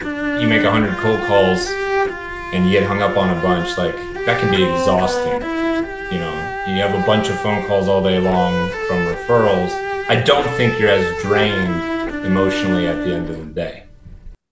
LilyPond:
\new Staff \with { instrumentName = "cello" } { \time 4/4 \tempo 4 = 144 d'2 f'2 | g'4 f'2.~ | f'2 g'4 c'4 | b4 e'4 g'2~ |
g'2.~ g'8 a'8 | b'4 a'4 g'2~ | g'4 a'2 g'8 f'8 | e'4 d'2. | }